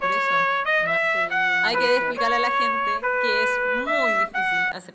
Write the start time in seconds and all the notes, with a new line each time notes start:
0.00 C#5
0.65 D#5
0.86 E5
1.30 F#5
1.73 B4
2.16 C#5
3.02 B4
3.86 E5
4.33 F#5